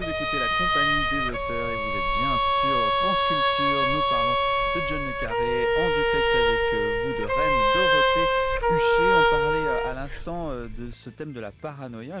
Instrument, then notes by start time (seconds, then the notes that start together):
oboe
0.00 D#5
1.32 C#5
5.29 A#4
7.28 C5
8.61 A#4